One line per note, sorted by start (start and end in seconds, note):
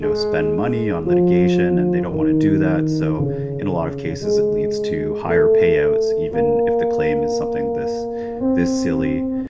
0.00 1.05 G#3
1.05 2.10 F3
2.11 3.16 D#3
3.18 4.21 C#3
4.21 5.26 G#3
5.26 6.32 A3
6.33 8.40 A#3
8.40 9.45 C4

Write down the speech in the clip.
know spend money on litigation and they don't want to do that so in a lot of cases it leads to higher payouts even if the claim is something this this silly